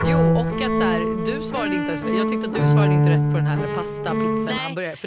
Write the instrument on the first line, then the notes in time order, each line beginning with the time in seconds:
double bass
0.01 E3
0.50 A3
1.55 D4
2.02 A3
2.57 D3
3.56 G#3
4.08 A3